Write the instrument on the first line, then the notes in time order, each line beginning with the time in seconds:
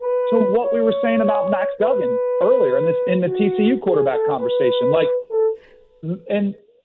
horn
0.00 B4
0.61 C#5
1.79 B4
3.24 F#4
3.84 G#4
4.11 A4
4.38 B4
5.29 A4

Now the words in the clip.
to what we were saying about Max Duggan earlier in this in the TCU quarterback conversation. Like, and